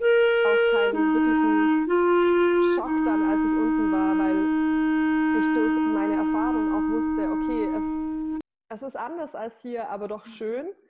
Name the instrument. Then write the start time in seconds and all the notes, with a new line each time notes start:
clarinet
0.00 A#4
0.93 D#4
1.86 F4
2.82 D#4